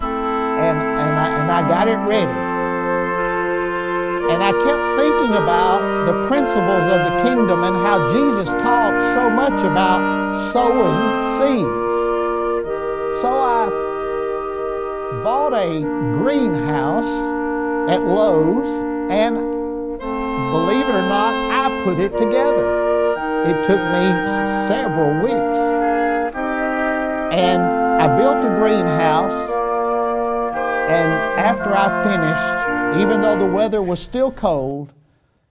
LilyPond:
<<
  \new Staff \with { instrumentName = "flute" } { \time 4/4 \tempo 4 = 57 a'2 c''2 | d''4 dis''4 f''4 d''4 | ais'4 dis''2 d''4 | dis''2. f''4~ |
f''1~ | f''4 d''4 g''2 | f''4 dis''4 f''4 dis''4 | d''4 c''2 ais'4 | }
  \new Staff \with { instrumentName = "oboe" } { \time 4/4 e'2 a'2 | ais'2 c''4 ais'4 | f'4 ais'4 c''4 ais'4~ | ais'1~ |
ais'2. c''4~ | c''4 ais'2.~ | ais'8 gis'8 g'4 f'2~ | f'4 g'4 f'2 | }
  \new Staff \with { instrumentName = "clarinet" } { \time 4/4 c'2. f'4~ | f'4 g'4 f'2 | d'2 c'4 f'4 | g'2. d'4~ |
d'2. c'4~ | c'4 f'4 dis'2 | d'4 dis'4 c'2 | ais4. a16 g16 a4 d'4 | }
  \new Staff \with { instrumentName = "bassoon" } { \time 4/4 a4. g8 f2 | ais4 a8 g8 a8 f8 ais4 | ais,4 g4 a4 ais4 | dis2. ais4~ |
ais2. a4~ | a4 ais4 dis8 f8 g8 gis8 | ais4 c'4 a2 | ais4 dis4 f4 ais,4 | }
>>